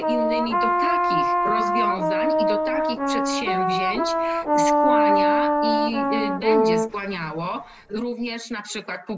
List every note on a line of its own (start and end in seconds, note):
0.00 0.49 D#4
0.51 1.98 F4
1.98 2.96 D#4
2.96 3.45 C#4
3.45 3.94 F#4
3.96 4.45 E4
4.46 5.91 D4
5.91 6.40 C#4
6.40 6.89 A3